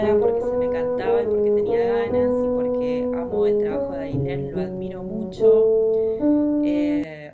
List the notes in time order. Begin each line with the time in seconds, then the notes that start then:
0.00 G#3
0.21 A#3
0.41 B3
1.03 A#3
1.24 G#3
1.68 A#3
2.09 B3
3.30 G#3
3.70 C#4
4.13 C#3
4.53 F#3
5.39 A3
6.19 D4